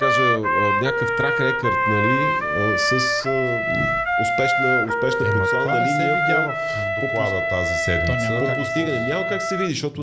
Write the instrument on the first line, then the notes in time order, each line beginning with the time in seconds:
trumpet
0.00 D5
0.43 C5
0.84 A#4
1.63 C5
2.41 D5
3.24 E5
4.05 F5
4.88 A#4
5.67 F5
6.48 E5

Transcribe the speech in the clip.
кажа, някакъв трак рекърд, нали, с успешна, успешна Ема, процесуална това не линия. се видя по, в доклада по, тази седмица. няма по как постигане. Няма как се види, защото